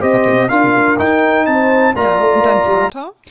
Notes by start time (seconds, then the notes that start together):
0.00 C4 G4 C5 D#5
0.48 D4 F4 A#4 F5
0.97 D#4 G5
1.46 C4 C5 A5
1.95 A#3 F4 D5 A#5
2.19 A3
2.39 A#3
2.66 G3